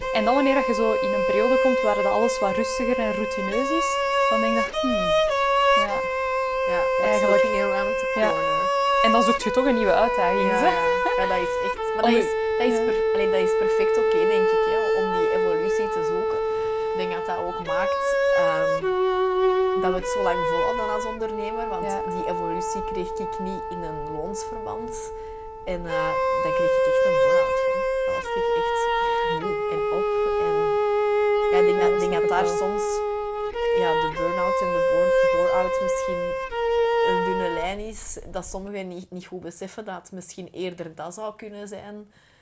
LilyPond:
\new Staff \with { instrumentName = "violin" } { \time 4/4 \tempo 4 = 51 c''2. cis''4 | dis''8 cis''8 c''2 cis''4 | b'2 a'2~ | a'2. cis''4 |
fis'4 b'4 a'2~ | a'2 c''2 | ais'4 gis'2.~ | gis'8 ais'8 c''2 ais'4 | }